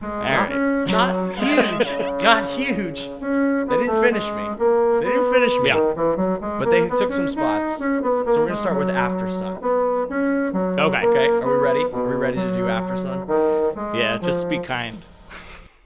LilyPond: \new Staff \with { instrumentName = "bassoon" } { \time 4/4 \tempo 4 = 131 gis4 cis'4 fis4 gis4 | cis2. cis'4 | b8 a8 gis4 ais4 b4~ | b8 dis8 e8 fis8 gis8 ais8 b8 cis'8 |
dis'4 cis'8 b8 ais8 gis8 fis4~ | fis4 b4 cis'4 fis4 | ais4 b4 b,4 fis4~ | fis4 dis4 gis4 f4 | }